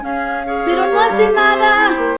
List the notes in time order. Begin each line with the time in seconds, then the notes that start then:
0.00 C#4 G#4 F5
0.45 G#4 C#5
0.68 C4
0.89 A#3 G4
1.09 G3
1.32 C4 C5 E5
1.73 E4 G4 C5
1.97 A#3